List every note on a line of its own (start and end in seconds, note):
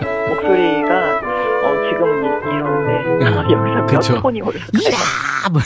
0.00 0.40 C#4
0.00 0.40 E4
0.00 1.22 A4
0.00 0.42 E5
0.40 1.01 D4
0.40 0.99 D4
0.40 0.82 F#5
0.82 1.22 E5
0.99 1.19 C#4
0.99 1.22 E4
1.22 1.43 B3
1.22 1.63 F4
1.22 2.02 B4
1.22 2.02 D5
1.43 1.62 A3
1.62 2.00 G#3
1.62 2.20 E4
2.00 2.41 A3
2.00 2.21 A4
2.00 2.24 C5
2.20 2.40 D4
2.20 2.41 G#4
2.20 2.41 B4
2.41 2.83 D3
2.41 2.64 E4
2.41 3.03 A4
2.41 2.61 C5
2.64 2.83 F4
2.64 3.41 B4
2.83 3.03 B2
2.83 3.03 D4
3.03 3.43 E3
3.03 3.19 B3
3.03 3.44 G#4
3.19 3.29 E4
3.34 3.43 D4
3.41 4.24 A2
3.41 4.23 C4
3.41 4.25 E4
3.41 4.22 A4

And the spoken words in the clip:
목소리가 어 지금은 이, 이러는데 네. 여기서 몇 그쵸. 톤이 올라가요.